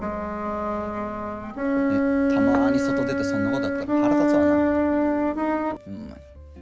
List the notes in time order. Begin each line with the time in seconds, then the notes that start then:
0.00 G#3
1.55 C#4
3.86 D4
5.35 D#4